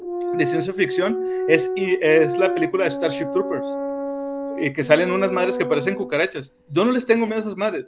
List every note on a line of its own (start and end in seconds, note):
0.00 0.68 F4
0.68 2.04 F#4
2.04 2.71 F4
2.71 4.75 C#4
4.80 6.16 B3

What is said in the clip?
de ciencia ficción es, y es la película de Starship Troopers. Y que salen unas madres que parecen cucarachas. Yo no les tengo miedo a esas madres.